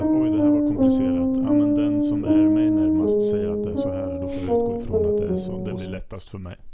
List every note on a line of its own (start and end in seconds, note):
0.00 0.37 D#4
0.37 0.74 D4
0.77 1.47 C4
1.47 2.22 D4
2.25 3.00 D#4
3.01 3.74 G#3
3.74 4.47 C#4
4.47 4.85 A#3
4.91 5.27 G#3
5.27 6.00 F#3